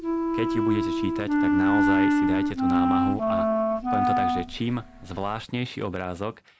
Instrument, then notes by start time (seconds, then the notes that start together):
clarinet
0.00 E4
1.26 D4
2.54 C4
3.16 A3
3.82 B3